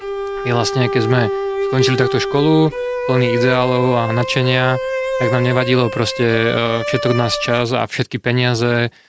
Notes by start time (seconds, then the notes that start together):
0.00 G4
2.71 B4
3.59 C5
6.28 D5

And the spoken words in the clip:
My vlastne, keď sme skončili takto školu, plný ideálov a nadšenia, tak nám nevadilo proste e, všetok nás čas a všetky peniaze